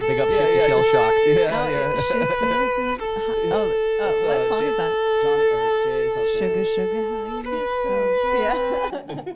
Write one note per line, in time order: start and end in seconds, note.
0.00 1.48 A4
1.50 2.98 B4
2.99 7.43 A4
7.44 8.90 B4